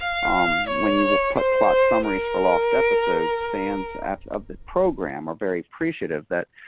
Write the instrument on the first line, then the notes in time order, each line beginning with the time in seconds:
violin
0.00 F5
0.66 C#5
1.37 C5
2.03 A#4